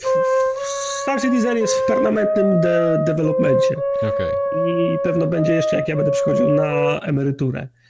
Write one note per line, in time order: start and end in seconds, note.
0.03 0.55 C5
0.55 1.60 C#5
1.60 2.13 C5
2.14 3.21 D#5
3.22 3.74 C5
3.74 5.34 C#5
5.34 5.87 D#5
5.91 6.69 C#5
6.69 6.96 B4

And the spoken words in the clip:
w- Star Citizen jest w permanentnym de developmencie Okej. i pewno będzie jeszcze, jak ja będę przychodził na emeryturę.